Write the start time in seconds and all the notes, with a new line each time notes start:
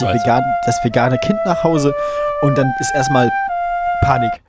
0.00 F5
0.89 E5
1.75 D5
2.61 G5
3.48 F5